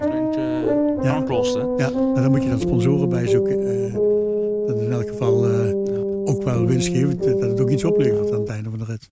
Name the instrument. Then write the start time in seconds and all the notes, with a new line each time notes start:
tuba
0.00 D#4
0.66 D4
0.97 C4
1.30 B3
1.93 C4
2.59 F3
3.25 G3
3.93 G#3
5.21 G3
6.53 F3
7.19 G3
7.82 G#3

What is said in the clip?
flink uh, ja. kan kosten. Ja, en dan moet je dan sponsoren bijzoeken. Uh, dat in elk geval ook wel winstgevend, dat het ook iets oplevert aan het einde van de rit.